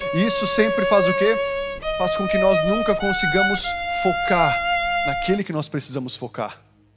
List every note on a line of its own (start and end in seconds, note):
0.00 1.79 C#5
1.82 2.99 D#5
2.99 3.59 F#5
3.63 5.39 F5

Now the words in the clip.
E isso sempre faz o quê? Faz com que nós nunca consigamos focar naquele que nós precisamos focar.